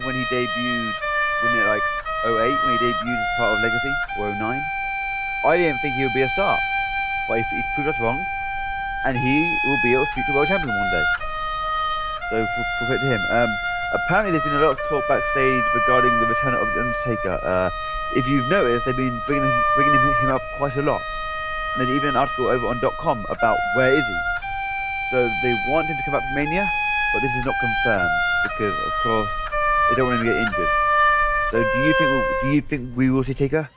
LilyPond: \new Staff \with { instrumentName = "oboe" } { \time 4/4 \tempo 4 = 59 dis''4 d''4 dis''4 f''4 | g''1~ | g''4 gis''4 g''8 f''8 dis''4 | f''2 dis''8 d''4.~ |
d''4 dis''2 d''4 | dis''2. f''4 | g''2 gis''4 g''8 f''8 | dis''4 d''8 dis''16 f''16 d''4 c''4 | }